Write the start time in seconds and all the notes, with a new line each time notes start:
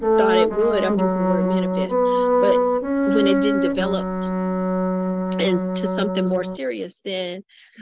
0.00 A3
0.49 G#3
0.95 F#3
1.88 B3
2.81 C#4
3.77 F#3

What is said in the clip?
thought it would, I'm using the word manifest, but when it didn't develop into something more serious, then